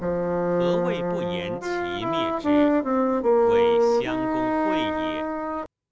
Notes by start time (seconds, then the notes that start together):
0.00 F3
1.60 F4
2.00 E4
2.43 D4
2.83 C4
3.22 A#3
4.04 D#4